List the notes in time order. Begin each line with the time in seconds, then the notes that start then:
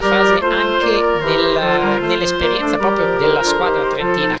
0.00 G3 G4 A#4 D5
0.40 A3 F4 C5
0.80 A#3 D5
0.99 A#4
1.20 E3 G4 C5
1.60 F3 F4 A4
1.80 G3 A#4
2.00 A3 C5
2.19 F3
2.39 A#3 D5
2.58 A3 D4
2.78 G3 G4 A#4
3.02 F3
3.20 D#3 C5
3.39 D3 F4
3.57 D#3 G4
3.98 F3 F4 A4
4.17 D#4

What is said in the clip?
frase anche nel, nell'esperienza proprio della squadra trentina